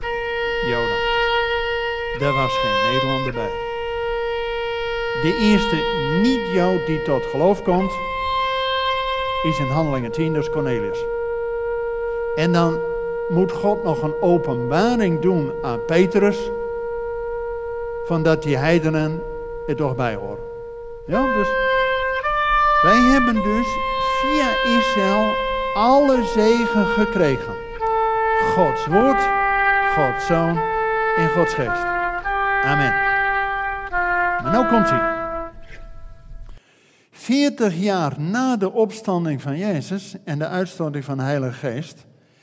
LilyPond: \new Staff \with { instrumentName = "oboe" } { \time 4/4 \tempo 4 = 54 ais'2 c''4 ais'4~ | ais'2. c''4~ | c''4 ais'2.~ | ais'1~ |
ais'2. c''4 | d''4 c''2~ c''8 ais'8~ | ais'4 a'4 g'4. a'8~ | a'8 f'8 g'4. f'8 e'4 | }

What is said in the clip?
Joden. Daar was geen Nederlander bij. De eerste niet-Jood die tot geloof komt, is in Handelingen 10, dat is Cornelius. En dan moet God nog een openbaring doen aan Petrus, van dat die heidenen er toch bij horen. Ja, dus wij hebben dus via Israël alle zegen gekregen. Gods woord, Gods zoon en Gods geest. Amen. Maar nou komt hij. 40 jaar na de opstanding van Jezus en de uitstorting van de Heilige Geest